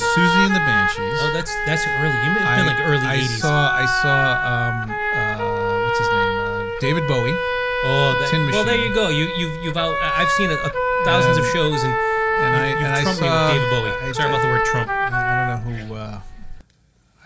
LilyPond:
\new Staff \with { instrumentName = "oboe" } { \time 4/4 \tempo 4 = 123 ais'4 gis'4 ais'4 gis'4~ | gis'2. fis'4~ | fis'2 gis'4 ais'4~ | ais'2 b'2~ |
b'1 | cis''2 b'2 | a'2. b'4~ | b'4 a'4. g'8 fis'4 | }